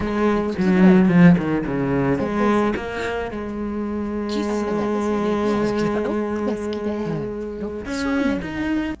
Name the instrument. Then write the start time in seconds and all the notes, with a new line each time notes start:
cello
0.00 G#3
0.58 F#3
1.08 F3
1.37 D#3
1.66 C#3
2.19 G#3
2.75 A#3
3.31 G#3
7.85 C#4
8.41 D#4